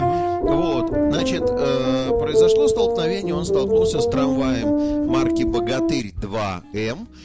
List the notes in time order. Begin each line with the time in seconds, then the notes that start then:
0.00 F4
0.45 E4
0.91 D4
1.16 C4
1.40 B3
1.82 C4
2.06 A#3
2.32 A3
2.75 A#3
3.23 F3
3.47 G3
3.67 A3
3.94 A#3
4.12 C4
4.62 D4
5.07 E4
5.53 F4
5.76 E4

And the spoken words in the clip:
Угу. Вот, значит, э, произошло столкновение, он столкнулся с трамваем марки Богатырь 2М,